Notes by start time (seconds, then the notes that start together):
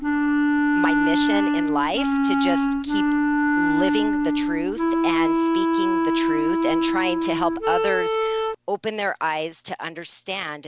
0.00 D4
1.92 C#4
2.85 D4
4.75 E4
7.60 A4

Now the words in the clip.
my mission in life to just keep living the truth and speaking the truth and trying to help others open their eyes to understand.